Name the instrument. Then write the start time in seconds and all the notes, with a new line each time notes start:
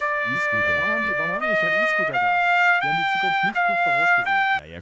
trumpet
0.00 D5
1.40 D#5
2.13 F5
2.81 G5
3.54 F5
4.25 G5